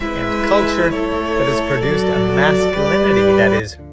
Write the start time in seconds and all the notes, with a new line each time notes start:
0.00 G#3 E4 B4 E5
0.90 A3 A4 C#5
1.81 F#3 F#4 D5
2.72 G3 G4 B4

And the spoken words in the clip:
and culture that has produced a masculinity that is